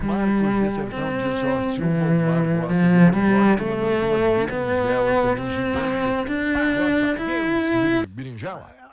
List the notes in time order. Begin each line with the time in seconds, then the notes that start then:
0.01 G3
0.91 C4
1.79 E3
2.68 F3
3.13 G3
3.58 A3
4.49 B3
5.37 C4
6.27 D4
7.16 E4